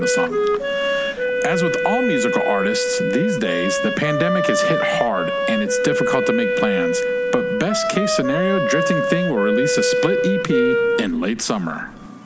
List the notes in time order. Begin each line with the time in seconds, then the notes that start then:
0.00 B4
0.29 G#4
0.59 C#5
1.17 B4
3.42 C#5
4.00 D5
5.10 C#5
5.66 B4
7.68 E5
7.94 D#5
8.22 C#5
9.33 B4
10.47 A#4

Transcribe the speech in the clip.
the song. As with all musical artists these days, the pandemic has hit hard and it's difficult to make plans. But best case scenario, Drifting Thing will release a split EP in late summer.